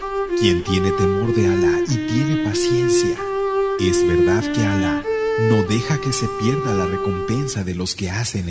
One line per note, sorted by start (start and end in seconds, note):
0.00 0.29 G4
0.29 0.60 F4
0.65 1.24 G4
1.24 1.87 F4
1.90 2.51 D#4
2.51 3.15 F4
3.17 3.78 G4
3.78 4.39 F4
4.39 5.02 D4
5.04 5.65 A4
5.65 7.55 G4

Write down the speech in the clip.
Quien tiene temor de Alá y tiene paciencia, es verdad que Alá no deja que se pierda la recompensa de los que hacen